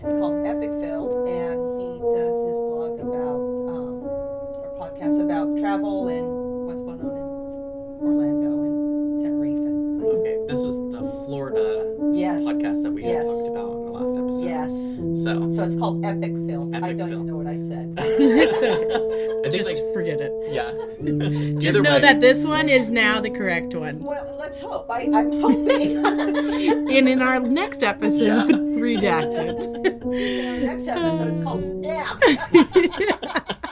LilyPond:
\new Staff \with { instrumentName = "tuba" } { \time 4/4 \tempo 4 = 60 d'4 b4 ais4 b4 | cis'4 d'4 b4 cis'4 | d'2 a8 b8 cis'8 a8 | d'4 ais4 b4 e4~ |
e2 a2~ | a4 d4 d'8 cis'8 b4 | cis'4 d'2 cis'4 | d'4 ais4 b4 e8 fis8 | }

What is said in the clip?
it's Phil. called Epic Phil, and he does his blog about um, or podcast about travel and what's going on in Orlando and Tenerife and places. Okay, this was the Florida Yes. podcast that we Yes. had talked about in the last episode. Yes. So So it's called Epic Phil. I don't Phil. even know what I said. it's okay. I think Just like forget it. yeah. Just Either know way, that this one is now the correct one. Well, let's hope. I, I'm hoping And in our next episode, Yeah. redacted. our next episode is called Snap.